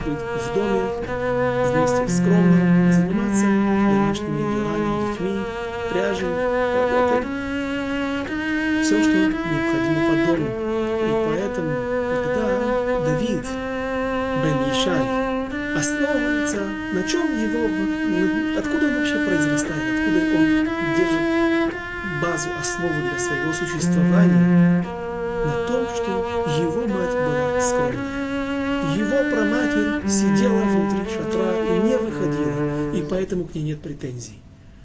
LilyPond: \new Staff \with { instrumentName = "cello" } { \time 4/4 \tempo 4 = 58 ais4 b4 f4 g4 | gis4 ais4 b4 cis'4 | dis'4 e'4 a4 b4~ | b4 c'2 d'4 |
dis'2 d'4 dis'4 | e'4 f'2 f4 | ais2 b4 cis'4 | d'4 g4 a4 d4 | }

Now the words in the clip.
быть в доме, вместе скромно заниматься домашними делами, детьми, пряжей, работой. Все, что необходимо по дому. И поэтому, когда Давид бен Ишай основывается, на чем его, откуда он вообще произрастает, откуда он держит базу, основу для своего существования, на том, что его мать была скромная его проматерь сидела внутри шатра и не выходила, и поэтому к ней нет претензий.